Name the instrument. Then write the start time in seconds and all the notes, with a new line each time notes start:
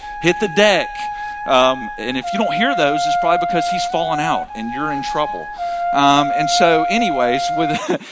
flute
0.00 G#5
2.22 F5
3.88 F#5
4.47 G#5
5.57 F5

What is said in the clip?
hit the deck. Um, and if you don't hear those, it's probably because he's fallen out and you're in trouble. Um, and so, anyways, with